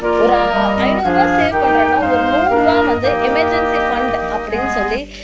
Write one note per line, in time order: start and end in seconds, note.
0.00 0.25 A#3
0.00 0.50 F4
0.00 1.02 A#4
0.00 0.51 D5
0.25 0.50 G#3
0.51 1.02 G3
0.51 0.76 A#3
0.51 1.00 D#5
0.76 1.01 C4
1.01 1.50 F3
1.01 1.52 D4
1.01 1.50 G#4
1.01 1.51 F5
1.50 2.00 D#3
1.50 2.49 D#4
1.50 1.99 G4
1.50 2.00 G5
2.00 2.48 G#3
2.00 2.50 C5
2.00 2.74 F5
2.48 2.98 A#3
2.48 2.99 D4
2.48 2.99 A#4
2.74 4.97 D#5
3.00 4.50 D#3
3.00 4.49 A#3
3.00 4.49 G4
4.49 4.98 G#3
4.49 4.98 B3
4.49 4.98 G#4